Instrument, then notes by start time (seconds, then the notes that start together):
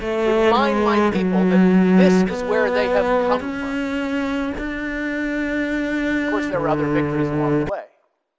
cello
0.00 A3
0.55 G#3
1.14 F#3
2.28 B3
3.40 C#4
4.57 D4
6.53 D3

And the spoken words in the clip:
Remind my people that this is where they have come from. Of course, there were other victories along the way.